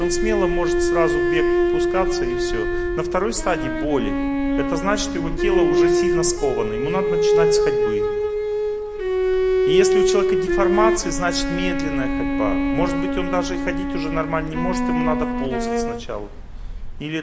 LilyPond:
\new Staff \with { instrumentName = "viola" } { \time 4/4 \tempo 4 = 120 f'1~ | f'2~ f'8. dis'4 cis'16~ | cis'2~ cis'8. f'4~ f'16~ | f'8. gis'2.~ gis'16~ |
gis'2 fis'2~ | fis'4 f'4 cis'2~ | cis'1~ | cis'4 b2 ais4 | }